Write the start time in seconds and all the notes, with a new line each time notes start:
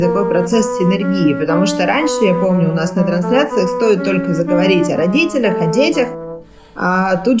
0.00 A#3
0.50 B3
0.98 C#4
1.46 D4
1.99 B3
2.47 F#3
2.95 G3
3.21 A3
3.48 B3
3.94 C#4
4.45 D4
4.92 G#3
5.41 A3
5.91 E3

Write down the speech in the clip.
такой процесс синергии, потому что раньше, я помню, у нас на трансляциях стоит только заговорить о родителях, о детях, а тут